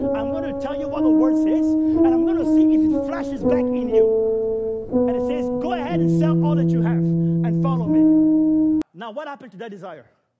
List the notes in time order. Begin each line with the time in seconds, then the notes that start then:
0.00 C#4
0.95 D#4
1.95 E4
2.42 D#4
2.91 C#4
3.42 B3
3.90 A3
4.92 B3
5.89 E3
7.85 D#4